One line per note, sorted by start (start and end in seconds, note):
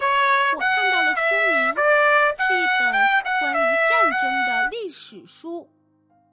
0.00 0.58 C#5
0.59 1.16 F#5
1.16 1.75 E5
1.76 2.35 D5
2.38 2.93 F#5
2.93 3.22 G5
3.24 3.54 F#5
3.54 4.11 E5
4.11 4.70 F#5